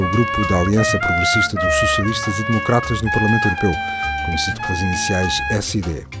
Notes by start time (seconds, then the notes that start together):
0.00 C#5
0.76 D#5
1.00 F5
1.55 D#5
2.02 C#5
3.05 G#5
3.55 G5
4.57 G#5